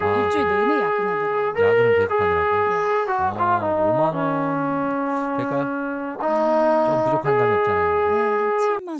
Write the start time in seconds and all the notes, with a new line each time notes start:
0.00 G#4
1.55 A#4
2.09 G#4
3.07 F#4
3.39 F4
3.61 D#4
4.12 C#4
6.21 D#4
7.24 G#4